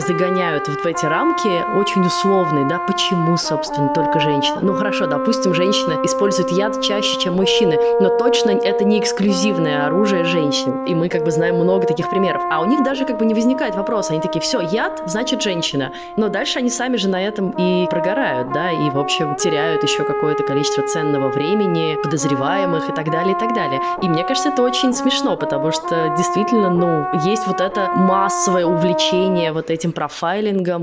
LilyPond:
\new Staff \with { instrumentName = "trombone" } { \time 4/4 \tempo 4 = 65 g'4 f'2~ f'8. dis'16 | d'4 c'2. | ais2 c'2 | ais4 f'4 dis'2~ |
dis'4 f'2 dis'4 | f'8 fis'8 gis'2. | cis'4 f'4 fis'4 cis'8 dis'8 | f'4 fis'4 f'4 dis'4 | }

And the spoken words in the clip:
загоняют вот в эти рамки, очень условные, да, почему, собственно, только женщина. Ну хорошо, допустим, женщина использует яд чаще, чем мужчины, но точно это не эксклюзивное оружие женщин. И мы как бы знаем много таких примеров. А у них даже как бы не возникает вопроса. Они такие, все, яд, значит женщина. Но дальше они сами же на этом и прогорают, да, и, в общем, теряют еще какое-то количество ценного времени, подозреваемых и так далее, и так далее. И мне кажется, это очень смешно, потому что действительно, ну, есть вот это массовое увлечение вот этим профайлингом,